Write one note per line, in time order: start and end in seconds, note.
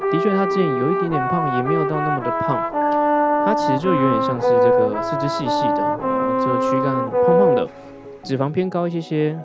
0.00 1.09 G4
1.11 1.65 F#4
1.65 1.92 G4
1.92 2.20 F#4
2.20 2.72 E4
2.72 3.81 D4
3.82 4.36 C4
4.40 4.92 B3
4.92 5.43 E4
5.43 5.98 D4
6.01 7.10 C4
7.10 7.65 B3